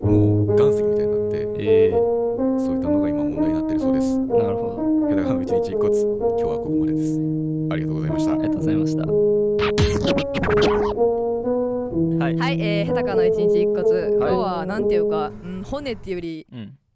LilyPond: \new Staff \with { instrumentName = "tuba" } { \time 4/4 \tempo 4 = 126 gis,4 gis2~ gis8 a8 | ais4 c'4 d'4 dis'4 | c'4 ais4 dis'8 d'8 c'8 ais8 | gis4 ais4 dis2~ |
dis4 dis'4 dis4 gis4~ | gis4 cis'4 gis4 ais4 | b4 e2 b8 a8 | gis4 a8 gis8 fis4 gis4 | }